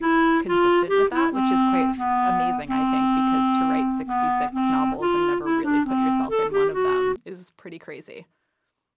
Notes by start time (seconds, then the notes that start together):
0.00 E4
0.46 F4
0.87 G4
1.11 E4
1.32 C4
1.96 B3
2.67 C4
4.05 B3
4.52 C4
4.99 F4
5.42 E4
5.63 D4
5.84 C4
6.28 A4
6.51 G4
6.71 F#4